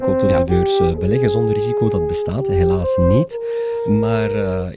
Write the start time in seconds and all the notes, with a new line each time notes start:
0.00 C4
0.47 G4
0.94 G#4
2.35 G4
2.80 C5
3.30 A#4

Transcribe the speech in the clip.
koopt op de beurs. Eh, beleggen zonder risico, dat bestaat helaas niet. Maar uh,